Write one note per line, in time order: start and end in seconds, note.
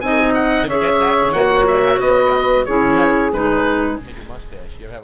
0.00 0.66 C4
0.00 0.68 D#4
0.00 0.67 D#5
0.00 0.33 G#5
0.34 0.67 F#5
0.66 1.32 C#4
0.66 1.34 G#4
0.66 1.99 C#5
0.66 1.32 E5
1.32 1.99 A#3
1.32 2.66 F#4
1.32 1.65 F#5
1.67 2.00 E5
1.99 2.65 B3
1.99 2.64 B4
1.99 2.65 D#5
2.64 3.32 C#4
2.64 3.33 E4
2.64 3.96 G#4
2.64 3.31 C#5
3.32 3.98 G#3
3.32 3.98 D#4
3.32 3.98 B4